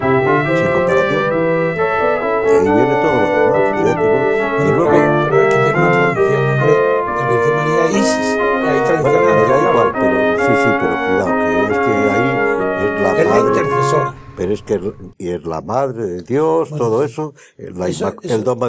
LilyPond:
<<
  \new Staff \with { instrumentName = "trumpet" } { \time 4/4 \tempo 4 = 136 e''2 d''4 e''4~ | e''2 fis''2 | e''8 fis''16 g''16 e''2 d''4 | e''4 f''4 dis''2 |
d''2 dis''2~ | dis''8 f''8 dis''8 cis''4 dis''4 f''8~ | f''8 fis''4 dis''4 f''4.~ | f''8 dis''2 cis''4. | }
  \new Staff \with { instrumentName = "horn" } { \time 4/4 g'4 c''4. b'4. | cis''8 d''8 a'2 b'4~ | b'8 g'8 a'4. g'8 f'4 | g'4 a'4 ais'4 c''4 |
ais'2~ ais'8 gis'4 ais'8~ | ais'8 c''4 ais'4 gis'4.~ | gis'8 ais'4 gis'2 ais'8~ | ais'4 gis'2. | }
  \new Staff \with { instrumentName = "trombone" } { \time 4/4 e'8 f'8 g'2. | a'4 e'8 cis'8 d'2~ | d'2 cis'4 a4 | ais4 c'4 g'4 f'4~ |
f'2 dis'4 f'8 fis'8~ | fis'8 f'2 dis'4 cis'8~ | cis'4. dis'4 cis'4.~ | cis'2 c'4 f'4 | }
  \new Staff \with { instrumentName = "tuba" } { \time 4/4 c8 d8 e8 f8 g4 e4 | a8 b8 cis'8 a8 d'8 cis'8 b8 a8 | g8 e8 a8 g8 a4 d4 | g4 f4 g4 a4 |
ais2 c'4 cis'16 c'8. | ais8 a4 ais4 c'4 cis'8~ | cis'8 ais4 c'4 cis'8 c'8 ais8 | gis8 fis8 gis2 cis4 | }
>>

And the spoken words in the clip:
sin comparación. Y ahí viene todo lo demás, o sea que luego... Bueno, y luego pero, hay- pero es que tiene una tradición, hombre. La Virgen María es Isis. Hay bueno, me da igual, pero sí, sí, pero cuidado, que es que ahí es la Es la madre... intercesora. Pero es que y es la madre de Dios, Bueno, todo eso, la eso- inmac- eso- el dogma